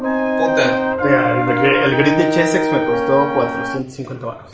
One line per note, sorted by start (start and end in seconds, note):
0.00 0.95 C4
0.00 0.97 D#4
0.00 1.43 C5
0.00 0.47 G#5
0.47 0.95 G5
0.97 1.91 D4
0.97 1.91 F4
0.97 1.91 F5
1.45 3.81 A#4
1.91 2.86 D#4
1.91 2.87 D#4
1.91 3.81 G5
2.89 3.81 A#3
2.89 3.81 C#4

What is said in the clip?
Puta, Mira, el, el grid de Chessex me costó 450 baros.